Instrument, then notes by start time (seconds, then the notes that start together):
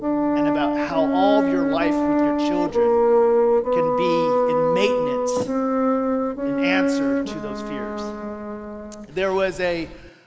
bassoon
0.00 D4
0.89 C#4
1.78 D4
2.72 A#3
3.62 B3
5.45 C4
6.35 C#4
7.24 G#3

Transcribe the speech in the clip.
and about how all of your life with your children can be in maintenance an answer to those fears. There was a